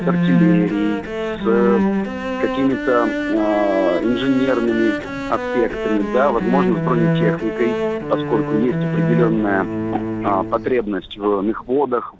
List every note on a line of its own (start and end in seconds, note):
0.00 0.67 F3
0.70 1.03 A#3
1.05 1.38 A3
1.39 2.05 G3
2.05 2.70 C4
2.70 3.36 D4
3.36 4.03 E4
4.03 4.68 C#4
4.68 5.01 D4
5.04 5.34 C#4
5.34 5.68 B3
5.72 6.00 A3
6.00 6.34 G#3
6.39 6.72 F#3
6.72 7.39 E3
7.39 8.01 A3
8.01 8.67 D3
8.71 9.36 E3
9.36 10.69 A2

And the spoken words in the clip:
с артиллерией, с какими-то э, инженерными аспектами, да, возможно, с бронетехникой, поскольку есть определенная э, потребность в мехводах,